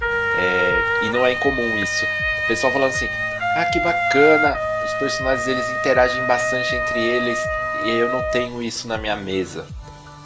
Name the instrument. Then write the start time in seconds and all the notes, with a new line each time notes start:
trumpet
0.01 A#4
1.12 D#5
3.40 F5
4.53 D#5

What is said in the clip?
É, e não é incomum isso. O pessoal falando assim, ah que bacana, os personagens eles interagem bastante entre eles e eu não tenho isso na minha mesa.